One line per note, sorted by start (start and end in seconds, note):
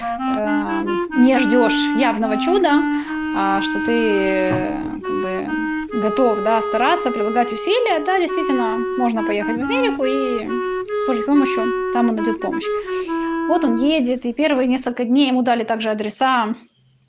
0.00 0.17 A#3
0.17 0.39 C4
0.43 0.65 D4
0.65 0.85 E4
0.85 1.06 F4
1.08 1.30 D#4
1.30 2.17 D4
2.20 2.63 C4
2.63 3.04 D4
3.04 4.99 D#4
5.00 5.43 F#4
5.43 5.87 D#4
5.88 8.25 G#4
8.25 9.12 F#4
9.13 9.35 E4
9.37 9.57 D#4
9.57 9.99 C#4
9.99 10.43 G#4
10.45 10.85 F#4
10.85 11.28 G#4
11.32 12.14 F#4
12.14 12.36 E4
12.39 12.49 F#4
12.49 12.60 E4
12.61 12.83 G#4
12.83 13.04 F#4
13.04 13.91 E4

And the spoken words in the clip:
э, не ждешь явного чуда, а что ты э, как бы готов да, стараться, прилагать усилия, да, действительно, можно поехать в Америку и с Божьей помощью там он найдет помощь. Вот он едет, и первые несколько дней ему дали также адреса